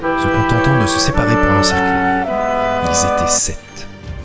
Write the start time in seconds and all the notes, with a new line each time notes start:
0.00 E3 E4 G4 B4
0.57 C#5
1.12 F#3 D4 A4 D5
1.68 C#4 F#5
2.24 G#3 B3 B4 E5
2.82 D5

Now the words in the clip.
se contentant de se séparer pour l'encercler. Ils étaient sept,